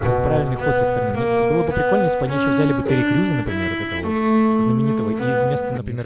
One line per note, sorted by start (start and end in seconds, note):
0.04 0.59 B2
0.59 1.14 B3
1.14 1.70 A#3
1.70 2.28 B3
2.28 2.86 C#4
2.89 3.47 D4
3.47 4.03 E4
4.03 5.19 A3
5.19 5.76 B3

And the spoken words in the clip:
правильный ход с их стороны. Мне было бы прикольно, если бы они еще взяли бы Терри Крюза, например, вот этого вот знаменитого, и вместо, например...